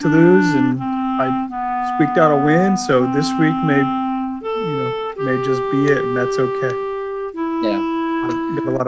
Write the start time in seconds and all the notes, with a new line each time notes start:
0.00 D4
0.76 C4
1.49 B3
2.96 C4
4.41 A4
5.15 G4
7.33 E4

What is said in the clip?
to lose, and I squeaked out a win. So this week may, you know, may just be it, and that's okay. yeah, got a lot